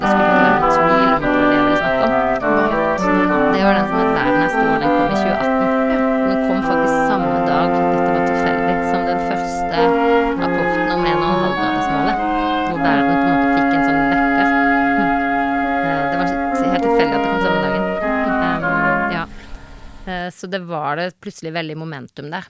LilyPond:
<<
  \new Staff \with { instrumentName = "flute" } { \time 4/4 \tempo 4 = 100 g'2 d''4 e''4 | d''2. g''4 | f''8 e''2~ e''8 g''4 | f''1~ |
f''4~ f''16 gis''2 fis''8.~ | fis''4~ fis''16 f''2~ f''8.~ | f''1~ | f''4 dis''2 cis''4 | }
  \new Staff \with { instrumentName = "oboe" } { \time 4/4 d'4 e'4 g'2 | fis'8 g'8 a'8 fis'8 g'2~ | g'1 | a'1~ |
a'16 ais'4 gis'4 cis''4.~ cis''16~ | cis''16 c''4 gis'2~ gis'8.~ | gis'1 | ais'2 gis'8 fis'8 f'4 | }
  \new Staff \with { instrumentName = "clarinet" } { \time 4/4 b4. c'8 d'4 c'8 b8 | a4 d'8 c'8 b8 c'8 d'8 c'8 | d'8 b8 c'2.~ | c'1~ |
c'16 cis'4. dis'8 f'4 dis'8 cis'16~ | cis'16 dis'4 cis'2~ cis'8.~ | cis'1~ | cis'2 c'4 gis4 | }
  \new Staff \with { instrumentName = "bassoon" } { \time 4/4 g8 fis8 e4 b,4 c4 | d8 e8 fis8 d8 g8 a8 b8 a8 | b8 g8 c'2 e4 | f1~ |
f16 ais4 f4. fis8 gis8.~ | gis4~ gis16 cis2~ cis8.~ | cis2 cis'4. c'8 | ais8 gis8 fis4 gis4 cis4 | }
>>